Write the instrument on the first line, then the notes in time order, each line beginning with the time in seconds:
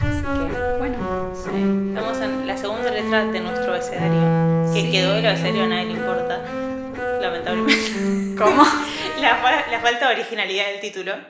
double bass
0.01 D4
0.23 C#4
0.52 B3
0.98 F#3
1.51 G3
2.00 C4
2.75 B3
2.98 A3
3.47 B3
3.98 E3
5.45 A3
5.96 B3
6.45 C4
6.97 B3
7.47 A3
7.92 G3
8.43 D4
8.93 D#4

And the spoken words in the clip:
Así que, bueno. Sí. Estamos en la segunda letra de nuestro abecedario. Que Sí. quedó el abecedario, a nadie le importa. Lamentablemente. ¿Cómo? La, la falta de originalidad del título,